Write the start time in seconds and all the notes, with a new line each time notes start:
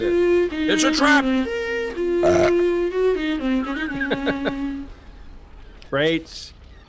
0.00 F4
0.51 D#4
0.97 C#4
1.21 C4
1.45 A#4
1.96 F4
2.91 F#4
3.15 D#4
3.39 C4
3.65 C#4
3.76 D#4
3.88 C#4